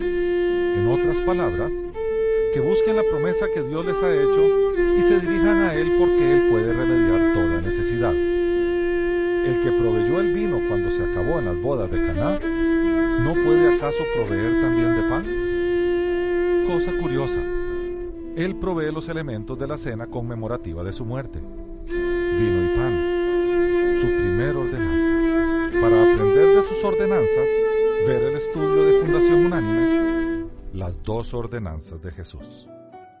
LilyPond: \new Staff \with { instrumentName = "viola" } { \time 4/4 \tempo 4 = 63 f'2 a'2 | g'4 f'8 e'8 f'4 e'4 | f'1~ | f'8 e'16 d'16 e'4 f'8 ais'8 e'4 |
f'2. e'4~ | e'2. f'4~ | f'2 e'4 f'8 g'8 | a'2 g'8 f'8 e'4 | }